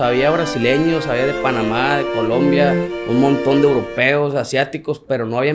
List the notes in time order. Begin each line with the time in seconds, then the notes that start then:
0.00 B3 D4 D5 G5
0.58 C4 D#4 C5
0.86 A#3
1.14 A3 F4 F5
1.44 D#5
1.72 A#3 D5
2.01 A#4
2.31 F3 A4 C5
2.86 A#3 A#4 D5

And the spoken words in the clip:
Había brasileños, había de Panamá, de Colombia, un montón de europeos, asiáticos, pero no había